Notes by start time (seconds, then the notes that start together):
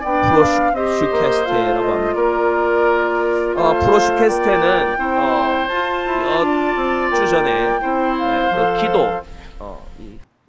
0.00 B3 D4 D5 G5
0.40 F5
0.72 C4 G4 C5 D#5
1.11 A#3
1.45 A3 F4 F5
1.80 D#5
2.14 A#3 A#4 D5
3.56 A3 C5 F5
4.26 A#3 D5 G5
4.97 C4 E4 C5
5.67 F4 A5
6.06 E4
6.39 D4 D5
6.75 C4
7.10 A#3 G5
7.80 C4 E4 C5
8.18 F5
8.50 F3 A4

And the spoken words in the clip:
프로슈케스테라고 합니다. 어, 프로슈케스테는 어, 몇주 전에 예, 그 기도 어, 이